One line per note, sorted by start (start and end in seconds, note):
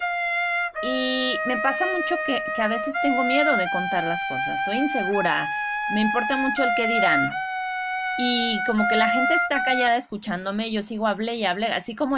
0.00 0.72 F5
0.75 2.93 D#5
2.93 3.66 F5
3.66 5.12 G5
5.12 6.56 G#5
6.56 7.29 F5
7.30 8.76 F#5
8.77 9.50 F5
9.53 9.88 F#5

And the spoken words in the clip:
Y me pasa mucho que, que, a veces tengo miedo de contar las cosas, soy insegura, me importa mucho el qué dirán. Y como que la gente está callada escuchándome, yo sigo hable y hable, así como